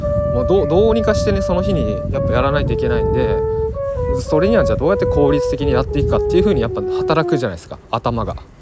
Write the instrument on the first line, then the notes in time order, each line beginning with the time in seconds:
horn
0.00 D5
2.13 C#5
2.66 A4
3.73 C#5
3.95 B4
4.25 C#5
4.80 B4
5.59 A4
5.87 G#4
6.67 F#4
7.19 F4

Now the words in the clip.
もうどうにかしてねその日にやっぱやらないといけないんでそれにはじゃあどうやって効率的にやっていくかっていう風にやっぱ働くじゃないですか。頭が、